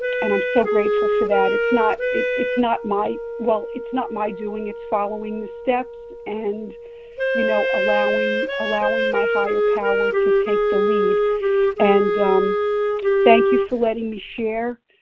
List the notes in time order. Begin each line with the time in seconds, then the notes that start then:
0.00 B4
0.64 G#4
1.30 A#4
1.98 B4
2.61 A#4
7.17 C5
8.48 C#5
8.81 C5
9.13 A#4
9.45 G#4
9.81 A#4
10.13 G4
10.44 G#4
11.40 G4
11.76 G#4
13.01 G4